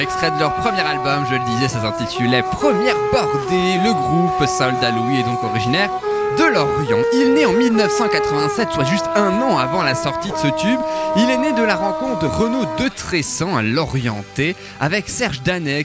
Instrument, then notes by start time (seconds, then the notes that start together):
trombone
0.00 F#4
1.71 E4
2.14 F#4
2.59 G#4
3.44 F#4
6.02 G#4
6.86 A#4
7.73 G#4
8.57 E4
10.31 D#4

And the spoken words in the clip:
Extrait de leur premier album, je le disais, ça s'intitulait Première bordée. Le groupe Soldat Louis est donc originaire de Lorient. Il naît en 1987, soit juste un an avant la sortie de ce tube. Il est né de la rencontre de Renaud de Tressan, un Lorientais, avec Serge Danet,